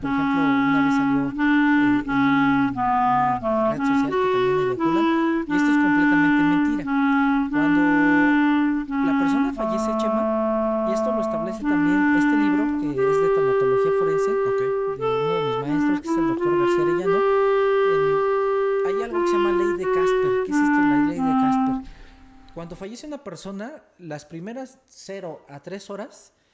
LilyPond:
\new Staff \with { instrumentName = "clarinet" } { \time 4/4 \tempo 4 = 88 cis'2 d'4 cis'4 | b4 a8 cis'8 fis'4 e'4 | d'2 cis'4 d'4~ | d'4 cis'4 a2~ |
a4 d'2 g'4~ | g'2 a'4 d'8 e'8 | f'4 g'2. | f'4 fis'4 d'4 c'4 | }